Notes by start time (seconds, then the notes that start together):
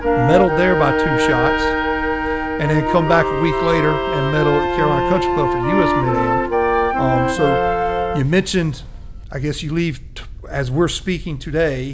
0.00 A#3 D4 A#4 F5
0.46 D#3 D#4 G5
2.60 D#4 A#5
2.85 F4
3.05 G4
3.13 C5
3.50 E4
4.32 F4 A5
4.75 F3
5.18 F4
5.62 D4 D5 A#5
6.04 C4 A4 A5
6.49 A#3 D5 G5
6.92 C4 E4 C5
7.35 F3 A4 F5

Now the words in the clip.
Medaled there by two shots and then come back a week later and medal at Carolina Country Club for the U.S. Mid Am. Um, so you mentioned, I guess you leave t- as we're speaking today.